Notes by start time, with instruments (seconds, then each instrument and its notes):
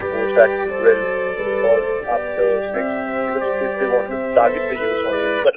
0.00 tuba G3, cello G4, horn B4, trumpet D5
0.68 cello A4, horn C5
1.00 tuba F#3
1.35 tuba G3, horn B4
1.69 tuba A3, horn C5
2.03 tuba B3, cello G4, horn D5
2.37 tuba G3
2.73 tuba C4, trumpet E5
3.07 horn C5
3.39 tuba G3, trumpet D5
3.75 horn B4
4.06 tuba C4, horn C5, trumpet E5
4.43 tuba B3, cello A4
4.76 tuba A3, horn E4, cello B4
5.07 tuba G#3, trumpet D5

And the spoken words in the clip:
to post at 12 or after 6. because if they want to target the US audience. But